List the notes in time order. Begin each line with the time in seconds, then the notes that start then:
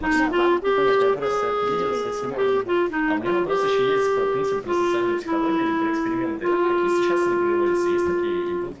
0.01 D#4
0.30 F4
0.61 G4
1.18 G#4
2.35 G4
2.65 F4
2.89 D#4
3.22 F4
3.47 G4
4.65 F4
5.23 E4
6.40 F4